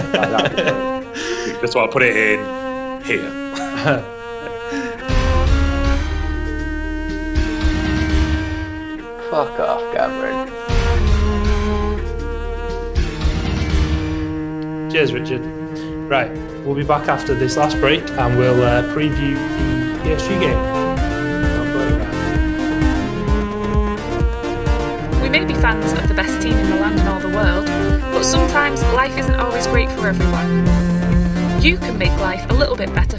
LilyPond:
\new Staff \with { instrumentName = "cello" } { \time 4/4 \tempo 4 = 60 cis'8 c'8 ais4 c'4 cis'4 | ais4 c'8 cis'8 dis'2~ | dis'4 ais4 c'8 ais8 gis4 | ais4 dis2.~ |
dis4 dis'4 d'4 dis'4 | c'4 d'4 dis'4 gis4 | ais4 dis4 dis'4 d'4 | c'8 ais8 c'4 f2 | }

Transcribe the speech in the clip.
that would be great. Just want to put it in here. Fuck off, Cameron. Cheers, Richard. Right, we'll be back after this last break and we'll uh, preview the PSG game. Don't go anywhere. We may be fans of the best team in the land and all the world, but sometimes life isn't always great for everyone. You can make life a little bit better